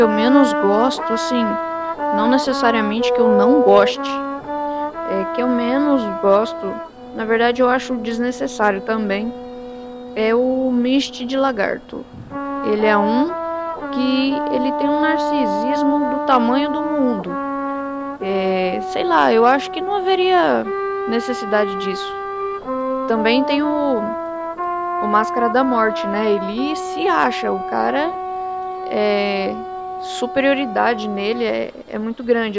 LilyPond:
\new Staff \with { instrumentName = "trombone" } { \time 4/4 \tempo 4 = 61 d'4 e'4 d'8 cis'8 b4 | cis'8 d'8 e'2 b4~ | b1~ | b8 cis'8 d'8 e'8 cis'8 d'4.~ |
d'4. cis'4 fis'4.~ | fis'4 g'2 c'8 d'8 | e'4 f'4 e'4 fis'4~ | fis'1 | }